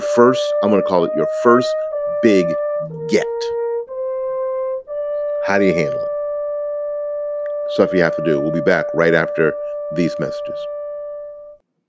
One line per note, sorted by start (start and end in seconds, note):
0.00 0.97 D5
0.97 1.91 D#5
1.91 2.88 D5
2.90 3.87 A#4
3.87 4.84 C5
4.87 11.60 D5